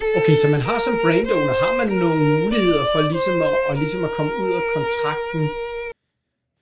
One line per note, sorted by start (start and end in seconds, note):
0.00 0.61 A4
0.64 1.24 A#4
1.24 1.87 C5
1.89 2.50 A#4
2.50 3.12 D5
3.12 3.73 C5
3.73 5.92 A#4